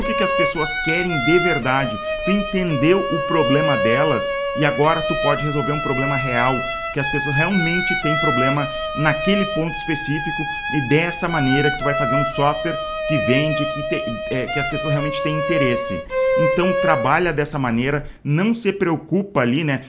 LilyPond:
\new Staff \with { instrumentName = "violin" } { \time 4/4 \tempo 4 = 112 cis''4 fis''4 f''4 dis''4~ | dis''4 cis''2.~ | cis''4 dis''4 e''2~ | e''4 gis''4 fis''4 e''4 |
dis''2 gis''2~ | gis''4 fis''4 e''4 dis''4~ | dis''2. f''8 dis''8 | cis''2 c''4 cis''4 | }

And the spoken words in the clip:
o que, que as pessoas querem de verdade, tu entendeu o problema delas e agora tu pode resolver um problema real, que as pessoas realmente têm problema naquele ponto específico e dessa maneira que tu vai fazer um software que vende, que, te, é, que as pessoas realmente têm interesse. Então trabalha dessa maneira, não se preocupa ali, né?